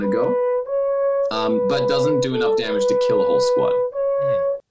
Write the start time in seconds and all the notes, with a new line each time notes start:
0.00 B4
0.66 C#5
1.32 B4
2.31 A4
2.63 B4
3.92 C#5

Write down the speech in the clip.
a go um, but doesn't do enough damage to kill a whole squad.